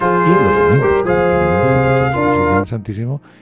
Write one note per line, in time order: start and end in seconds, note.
0.00 0.27 F3
0.00 0.78 F4
0.00 0.78 G#4
0.00 1.06 C5
0.28 0.55 G3
0.55 0.81 G#3
0.78 1.04 G3
0.78 1.05 G4
0.78 1.05 A#4
1.04 1.57 F3
1.04 2.11 G#4
1.04 2.11 C5
1.04 2.64 F5
1.61 2.14 C3
2.12 2.64 D4
2.12 2.64 F4
2.12 2.64 A#4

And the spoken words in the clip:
Y los domingos también tenemos nuestro rato de exposición al Santísimo